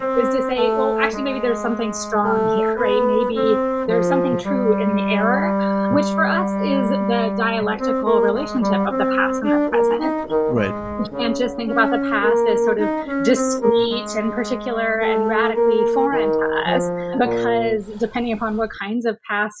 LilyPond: \new Staff \with { instrumentName = "bassoon" } { \time 4/4 \tempo 4 = 108 c'4 a4 gis2 | a4 b4 c'4 f4 | g1~ | g2 c'8 ais8 gis8 g8 |
c'4 d'8 ais8 dis'8 dis8 gis4 | cis4 cis'4 ais4 dis'8 cis'8 | c'8 ais8 gis2 a4 | ais4 dis4 f4 ais,4 | }